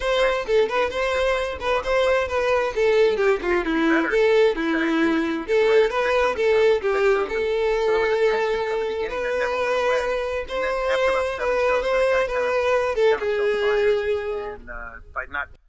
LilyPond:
\new Staff \with { instrumentName = "violin" } { \time 4/4 \tempo 4 = 132 c''4 a'8 b'8 c''4. b'8 | c''4 b'4 a'4 g'8 f'8 | e'4 a'4 e'2 | a'4 b'4 a'4 g'4 |
a'1 | b'2. c''4~ | c''4 b'4 c''4 b'4~ | b'8 a'8 gis'2. | }